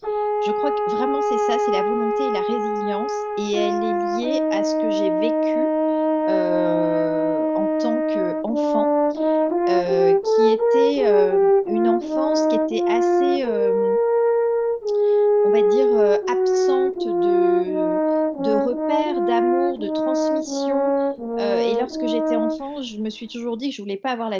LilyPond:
\new Staff \with { instrumentName = "horn" } { \time 4/4 \tempo 4 = 85 gis'1~ | gis'4 f'4 dis'2~ | dis'1 | d'4 dis'8 f'8 g'8 a'8 ais'8 gis'8 |
g'8 f'8 dis'4 f'4 ais'4~ | ais'4 gis'2 fis'4 | f'4 dis'4 cis'8 dis'8 f'4 | dis'4 cis'4 ais4 dis'4 | }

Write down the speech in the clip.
Je crois que vraiment c'est ça, c'est la volonté et la résilience, et elle est liée à ce que j'ai vécu en tant qu'enfant, qui était une enfance qui était assez, on va dire, absente de, de repères, d'amour, de transmission. et lorsque j'étais enfant, je me suis toujours dit que je voulais pas avoir la